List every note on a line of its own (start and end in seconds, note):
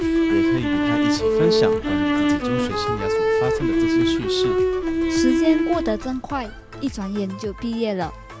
0.00 0.60 E4
0.62 1.19 D4
1.19 1.79 A3
1.83 2.39 D4
2.39 2.69 B3
2.69 2.99 G#4
2.99 3.59 A4
3.60 4.20 E4
4.22 4.82 F#4
4.82 6.02 E4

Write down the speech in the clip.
也可以与他一起分享关于自己中学生涯所发生的这些趣事。时间过得真快，一转眼就毕业了，